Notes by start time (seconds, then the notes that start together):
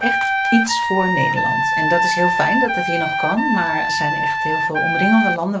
0.00 G5
0.68 A#5
1.35 A5
2.68 G5
3.36 A5
4.74 G5